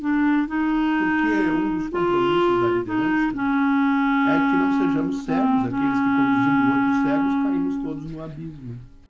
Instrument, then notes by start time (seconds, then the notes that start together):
clarinet
0.00 D4
0.47 D#4
1.91 F4
2.84 D#4
3.33 C#4
5.24 C4
5.68 C#4